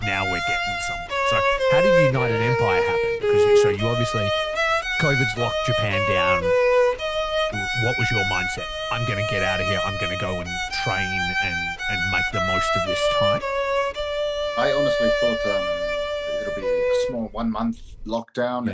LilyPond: \new Staff \with { instrumentName = "violin" } { \time 4/4 \tempo 4 = 112 f''2 cis''4 c''4 | ais'2 gis'4 dis''4~ | dis''8 e''8 fis''4 dis''4 cis''4 | b'4 dis''4 fis''2 |
dis''2.~ dis''8 fis''8 | g''2 fis''4 e''4 | d''4 cis''4 d''2~ | d''2. b'4 | }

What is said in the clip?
now we're getting somewhere. So, how did United yeah, yeah. Empire happen? Because you, so you obviously COVID's locked Japan down. What was your mindset? I'm going to get out of here. I'm going to go and train and and make the most of this time. I honestly thought um, it'll be a small one month lockdown, yeah.